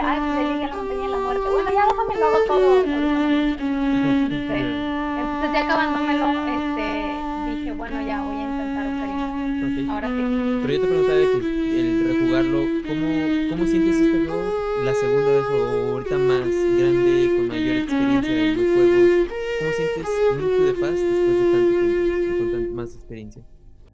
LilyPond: \new Staff \with { instrumentName = "viola" } { \time 4/4 \tempo 4 = 84 d'4 g'2 a'8 fis'8 | d'4 cis'4 d'2~ | d'2. cis'4~ | cis'2 b4 fis'4 |
e'2 dis'4 e'4 | gis'2~ gis'8 fis'8 f'4~ | f'8 dis'8 cis'8 dis'8 f'4 ais'4 | gis'8 fis'8 f'2. | }